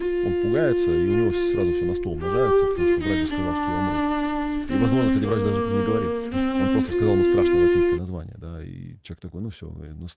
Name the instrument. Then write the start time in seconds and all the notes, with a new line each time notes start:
viola
0.00 F4
2.20 G4
2.76 F4
3.01 D#4
3.30 D4
4.69 C4
5.24 A#3
6.32 C4
6.90 F4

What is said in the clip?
он пугается, и у него сразу все на 100 умножается, потому что врач же сказал, что я умру. И, возможно, кстати, врач даже этого не говорил. Он просто сказал ему страшное латинское название, да, и человек такой, ну все, ну с